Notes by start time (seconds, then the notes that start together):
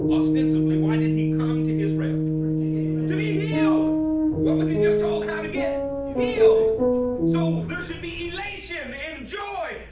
0.00 D#3
3.51 D#4
4.33 D#3
4.73 G#3
5.54 C#4
6.15 B3
6.36 A3
6.78 B3
7.18 E3